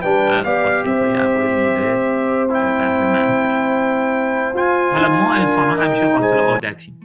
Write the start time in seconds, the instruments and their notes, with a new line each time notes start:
0.00 tuba G3, trombone D4, horn B4, trumpet G5
0.43 tuba B3, trombone G4, horn D5, trumpet F5
0.85 tuba C4, horn C5, trumpet E5
2.49 trombone E4, trumpet G5
4.53 tuba F4, trombone F4, trumpet G#5
4.97 tuba D#4
5.35 tuba D4, horn A#4
5.76 trombone D#4, tuba D#4, trumpet G5
6.18 tuba G#3, horn C5, trumpet G#5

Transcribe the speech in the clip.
از خاصیت های انواع میوه بهره مند بشن. حالا ما انسان ها همیشه حاصل عادتیم.